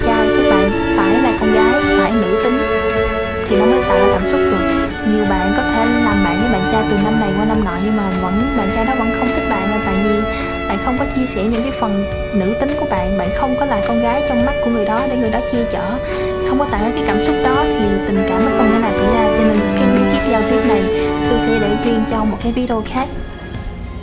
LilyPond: <<
  \new Staff \with { instrumentName = "violin" } { \time 4/4 \tempo 4 = 86 d''4 a''4 fis''4 e''4~ | e''4 d''4 e''4 fis''4~ | fis''2. e''4~ | e''1~ |
e''8 d''2.~ d''8~ | d''1 | fis''2 e''4 d''4 | e''2 fis''2 | }
  \new Staff \with { instrumentName = "violin" } { \time 4/4 a'2 d''4 cis''4~ | cis''4 b'4 a'2~ | a'1~ | a'1~ |
a'1~ | a'2. fis'4 | a'2~ a'8 g'8 fis'4 | b'4 a'2. | }
  \new Staff \with { instrumentName = "viola" } { \time 4/4 fis'4 e'4 fis'8 g'8 a'4~ | a'4 fis'8 g'8 fis'8 e'8 d'4~ | d'2. cis'4~ | cis'1~ |
cis'8 fis'2.~ fis'8~ | fis'1 | d'2 cis'4 d'4~ | d'4 cis'4 d'4 cis'4 | }
  \new Staff \with { instrumentName = "cello" } { \time 4/4 d'4 cis'4 d'4 a4~ | a4 b4 cis'4 d'4~ | d'4 d2 a4~ | a1~ |
a8 d2.~ d8~ | d1~ | d2 a4 b8 a8 | g4 a4 d2 | }
>>